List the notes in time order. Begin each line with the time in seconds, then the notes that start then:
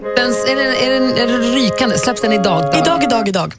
0.00 G#3 G#4 C5 D#5
2.17 C#3 C#5 F5
2.72 C#4